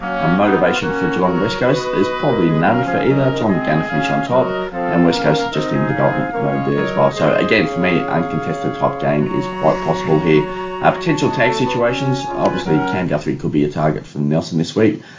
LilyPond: <<
  \new Staff \with { instrumentName = "flute" } { \time 4/4 \tempo 4 = 147 fis'2 cis''2 | dis''2~ dis''8 f''4 dis''8~ | dis''4. f''4 dis''4 f''8~ | f''4. dis''4 f''4.~ |
f''8 dis''2 f''4.~ | f''2~ f''8 ais''4.~ | ais''2. a''4~ | a''4 gis''2 fis''4 | }
  \new Staff \with { instrumentName = "oboe" } { \time 4/4 cis'4 dis'8 f'8 fis'4 ais'4 | b'2~ b'8 ais'8 gis'8 ais'8~ | ais'8 gis'2 ais'4 a'8~ | a'8 ais'4. gis'4. cis''8~ |
cis''4. c''4 cis''4.~ | cis''1~ | cis''1~ | cis''2~ cis''8 b'8 ais'4 | }
  \new Staff \with { instrumentName = "clarinet" } { \time 4/4 ais4 b4 cis'4 fis'4~ | fis'2 gis'8 cis'4.~ | cis'8 c'4 cis'4 fis'4 c'8~ | c'8 cis'4 dis'2 cis'8~ |
cis'8 ais'4 gis'2~ gis'8~ | gis'2~ gis'8 fis'4.~ | fis'1~ | fis'2 f'4 cis'4 | }
  \new Staff \with { instrumentName = "bassoon" } { \time 4/4 fis4 b4 ais4 fis4 | b4. ais8 gis8 fis8 f8 fis8 | dis8 gis4 cis4 fis4 f8~ | f8 ais4 c'4 cis'8 c'8 ais8 |
gis8 fis4 gis4 cis4.~ | cis2~ cis8 fis4.~ | fis2.~ fis8 gis8 | a8 b8 cis'4 cis4 fis4 | }
>>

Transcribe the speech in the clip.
Motivation for Geelong West Coast. There's probably none for either. Geelong are going to finish on top, and West Coast are just in development mode there as well. So again, for me, uncontested type game is quite possible here. Uh, potential tag situations. Obviously, Cam Guthrie could be a target for Nelson this week.